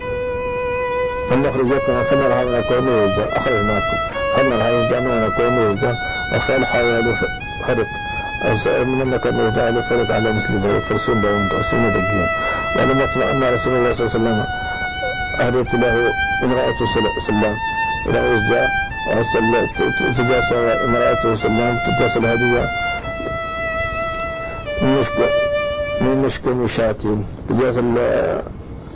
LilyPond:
\new Staff \with { instrumentName = "violin" } { \time 4/4 \tempo 4 = 73 b'2 cis''4 dis''4 | e''4 cis''8 dis''8 e''4 fis''4~ | fis''4 gis''2 fis''4~ | fis''4 e''2.~ |
e''4 fis''2 g''4 | ais''4 a''4 g''4 a''4 | g''8 f''8 e''4 f''4 g''8 f''8 | e''2 d''2 | }